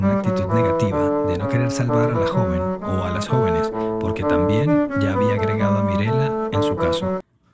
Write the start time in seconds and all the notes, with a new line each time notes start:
0.01 G3
0.23 F#3
0.47 E3
0.90 D3
1.38 C#3
1.87 D3
2.12 E3
2.32 F#3
2.80 G#3
3.28 A3
3.70 A2
4.20 D3
4.65 D4
4.88 C#4
5.12 B3
5.36 A3
5.58 G3
6.04 A3
6.51 D3
6.75 E3
7.00 F#3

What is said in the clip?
una actitud negativa de no querer salvar a la joven o a las jóvenes, porque también ya había agregado a Mirela en su caso.